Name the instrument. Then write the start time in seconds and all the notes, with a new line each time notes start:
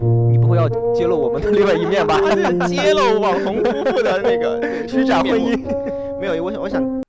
tuba
0.00 A#2
0.70 A#3
1.41 G#3
2.12 G3
2.46 F3
2.81 G3
3.54 G#3
4.21 A#3
4.91 C4
5.64 C#4
6.71 C4